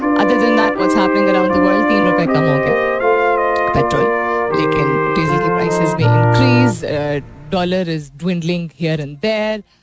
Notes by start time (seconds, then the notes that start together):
0.00 D4 F4 B4 D5
0.75 D#4 G4 C5
1.48 D4 F4 D5
1.88 B4
2.23 C4 G4 C5 D#5
2.65 A#3
3.00 A3 F4 F5
3.37 D#5
3.75 A#3 A#4 D5
4.49 D#3 G4 C5
5.23 F3 F4 A4
5.65 D#4
5.98 A#2 D4 F4 A#4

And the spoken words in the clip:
other than that what's happening around the world तीन रुपए कम हो गया पेट्रोल लेकिन डीजल की प्राइसेस में increase dollar is dwindling here and there